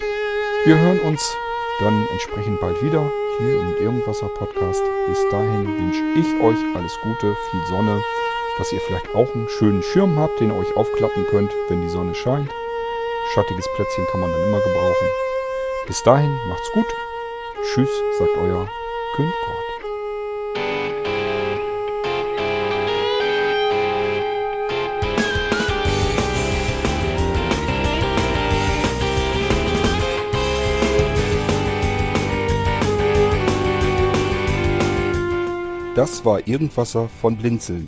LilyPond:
\new Staff \with { instrumentName = "violin" } { \time 4/4 \tempo 4 = 53 gis'4 ais'4 gis'2 | g'4 dis'4 ais'2 | gis'2. ais'4 | c''2 ais'4. gis'8~ |
gis'8 ais'4 gis'2~ gis'8~ | gis'1 | ais'2 gis'2~ | gis'8 ais'8 gis'8 fis'4 f'4. | }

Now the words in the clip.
Wir hören uns dann entsprechend bald wieder hier im Irgendwasser Podcast. Bis dahin wünsche ich euch alles Gute, viel Sonne, dass ihr vielleicht auch einen schönen Schirm habt, den ihr euch aufklappen könnt, wenn die Sonne scheint. Schattiges Plätzchen kann man dann immer gebrauchen. Bis dahin macht's gut. Tschüss, sagt euer König Kort. Das war Irgendwasser von Blinzeln.